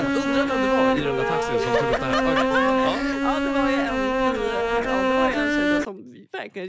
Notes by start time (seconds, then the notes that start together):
0.00 C#4
0.48 C4
0.99 A#3
1.97 C4
2.94 C#4
3.88 C4
4.35 A#3
4.84 C4
5.34 D4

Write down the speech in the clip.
Mm, undrar vem det var i den där Ja. taxin som tog upp det här. Okej. Ja. Ja, det var ju en, vi, ja, det var ju en tjej där som verkligen